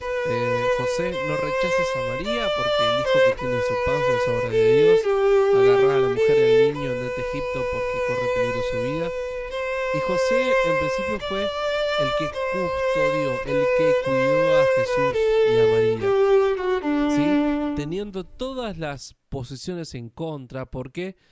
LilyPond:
\new Staff \with { instrumentName = "violin" } { \time 4/4 \tempo 4 = 107 b'2 c''2 | d''4. c''8 b'2 | a'4 g'2 a'4 | b'1~ |
b'4 c''2. | d''2 c''2 | b'4 c''4. b'8 a'4~ | a'8 g'4 fis'8 d'2 | }